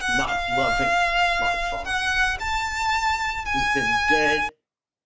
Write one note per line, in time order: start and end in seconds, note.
0.00 0.27 F#5
0.27 1.84 F5
1.84 2.37 F#5
2.39 3.45 A5
3.45 4.49 G#5